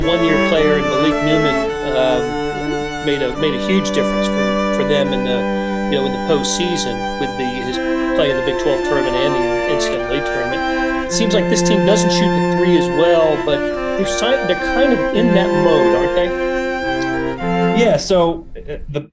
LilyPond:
<<
  \new Staff \with { instrumentName = "violin" } { \time 4/4 \tempo 4 = 107 cis''4 d''4 e''4 fis''4~ | fis''2 d''2~ | d''4 g''2.~ | g''2~ g''8. a''4~ a''16~ |
a''4.~ a''16 g''2 a''16~ | a''1~ | a''4 g''2 a''4~ | a''4 g''2 f''4 | }
  \new Staff \with { instrumentName = "violin" } { \time 4/4 a'1~ | a'2 b'2~ | b'1~ | b'4.~ b'16 c''2 d''16~ |
d''2~ d''8. c''4~ c''16~ | c''1 | d''2 c''2~ | c''2~ c''8 ais'8 a'4 | }
  \new Staff \with { instrumentName = "viola" } { \time 4/4 e'4 d'4. cis'8 d'4~ | d'1~ | d'1~ | d'4.~ d'16 e'4 f'4~ f'16~ |
f'2~ f'8. e'4 f'16~ | f'1~ | f'2 e'4 f'4~ | f'2 e'4 c'4 | }
  \new Staff \with { instrumentName = "cello" } { \time 4/4 a8 g8 fis8 d8 a4 d4~ | d2 g2~ | g1~ | g4.~ g16 c'4 f'8 e'8 d'16~ |
d'16 c'8 ais8 a8 ais4 c'4 f16~ | f2. f'8 e'8 | d'8 c'8 ais4 c'4 f8 g8 | gis8 ais8 c'4 c4 f4 | }
>>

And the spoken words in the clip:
one year player and Malik Newman um, made a made a huge difference for for them in the you know in the postseason with the his play in the Big 12 tournament and the NCAA tournament. Seems like this team doesn't shoot the three as well, but they're they're kind of in that mode, aren't they? Yeah. So uh, the